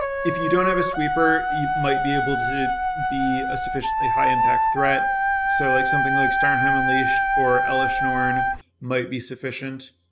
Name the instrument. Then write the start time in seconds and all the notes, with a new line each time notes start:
flute
0.00 C#5
0.93 F#5
3.81 A5
4.75 G5